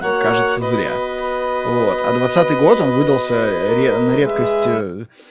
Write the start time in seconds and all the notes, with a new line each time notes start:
0.00 A#3 F#4 C#5 F#5
0.58 B3 B4 D#5
3.65 A#3
4.21 G#3 G#4 E5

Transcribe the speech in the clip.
кажется зря. Вот. А 20 год он выдался ре- на редкость э,